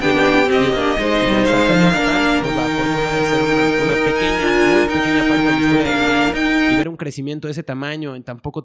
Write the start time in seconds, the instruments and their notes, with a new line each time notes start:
0.00 cello B3, viola D4, violin G4 G5
0.46 viola C4, cello C4, violin D#5
0.72 cello A#3, viola D4
0.97 cello G#3, viola D#4, violin C5
1.26 cello G3
1.45 cello G#3, violin F5
1.69 cello F3
1.93 cello A#3, viola D4, violin A#4
2.42 cello D#3, viola D#4, violin G5
3.93 cello D#4
4.15 violin G#5
4.40 cello D4, viola F4
4.87 viola D#4, cello D#4, violin G5
5.36 cello D#3
5.84 cello A#3, viola D4, violin F5
6.32 cello D#4, viola D#4, violin G5